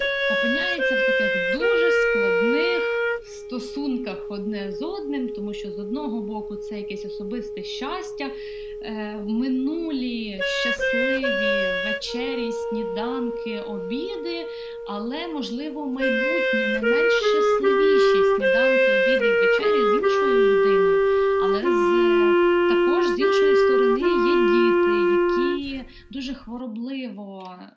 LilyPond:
\new Staff \with { instrumentName = "clarinet" } { \time 4/4 \tempo 4 = 75 cis''4 c''4 ais'2 | gis'1~ | gis'1~ | gis'4 cis''8 c''8 cis''4 ais'4~ |
ais'1 | c''4 ais'8 gis'8 g'4 c''4 | ais'8 gis'8 g'2 f'4~ | f'4 g'4 f'2 | }